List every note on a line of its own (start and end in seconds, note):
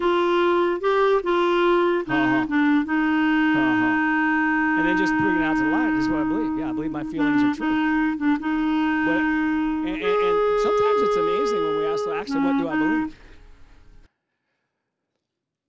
0.00 0.80 F4
0.80 1.21 G4
1.23 2.04 F4
2.05 2.46 D#4
2.47 2.84 D4
2.84 7.13 D#4
7.14 7.55 D4
7.57 8.17 D#4
8.17 8.37 D4
8.39 10.00 D#4
10.00 12.24 G#4
12.25 12.65 C#4
12.65 13.06 D#4